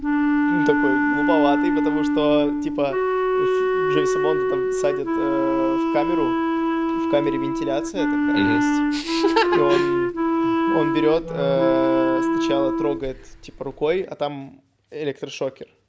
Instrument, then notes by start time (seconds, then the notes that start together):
clarinet
0.00 D4
2.89 F#4
5.02 E4
7.94 D4
9.03 E4
9.39 F4
10.13 E4
11.21 E3
11.56 E4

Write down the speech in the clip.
такой глуповатый, потому что, типа, Джеймса Бонда там садят э, в камеру, в камере вентиляция такая Мгм. есть, и он, он берет, э, сначала трогает, типа, рукой, а там электрошокер.